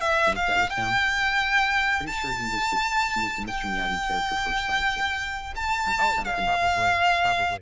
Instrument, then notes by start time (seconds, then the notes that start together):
violin
0.00 E5
0.35 F5
0.69 G5
2.06 A5
3.47 G5
5.55 A5
6.24 F5